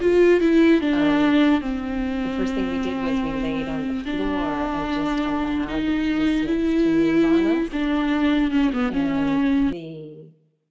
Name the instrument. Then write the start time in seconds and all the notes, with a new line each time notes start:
viola
0.00 F4
0.40 E4
0.80 D4
1.61 C4
4.05 D4
5.68 D#4
6.46 E4
7.72 D4
8.51 C#4
8.73 B3
8.92 C#4